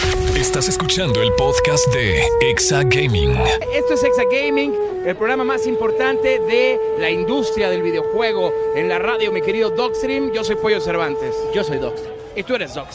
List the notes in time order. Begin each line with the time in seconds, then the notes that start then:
0.00 F#4
1.05 B4
2.06 A#4
2.57 F#4
3.10 G#4
3.36 A4
3.63 B4
4.40 A4
4.64 G#4
4.89 F#4
5.17 A4